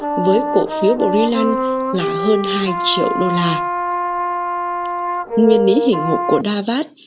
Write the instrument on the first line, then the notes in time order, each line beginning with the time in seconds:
trombone
0.00 D4
0.66 D#4
0.97 D4
1.33 C4
1.98 G4
2.65 F4
5.27 A#3
5.92 F4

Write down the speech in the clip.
với cổ phiếu Borilan là hơn 2 triệu đô la. Nguyên lý hình hộp của Davat